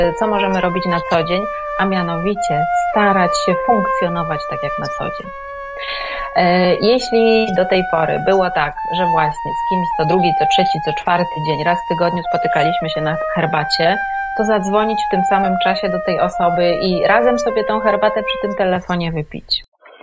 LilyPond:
\new Staff \with { instrumentName = "flute" } { \time 4/4 \tempo 4 = 103 ais'4 c''4 d''2 | f''4 d''4 c''4 d''4~ | d''4 cis''2. | fis''2. a''4 |
ais''4 gis''8 g''4 gis''8 ais''4~ | ais''4 f''4 dis''4 g''4~ | g''4 gis''4 g''8 f''8 dis''4 | f''8 dis''8 d''4 c''2 | }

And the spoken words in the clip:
co możemy robić na co dzień, a mianowicie starać się funkcjonować tak jak na co dzień. Jeśli do tej pory było tak, że właśnie z kimś co drugi, co trzeci, co czwarty dzień, raz w tygodniu spotykaliśmy się na herbacie, to zadzwonić w tym samym czasie do tej osoby i razem sobie tą herbatę przy tym telefonie wypić.